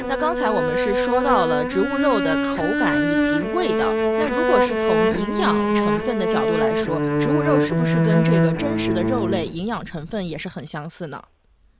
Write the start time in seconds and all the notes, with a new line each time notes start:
0.00 B3
1.71 C#4
2.59 D4
3.42 A3
4.28 B3
4.69 A3
5.16 G#3
6.00 A3
6.86 D3
7.69 E3
8.57 A2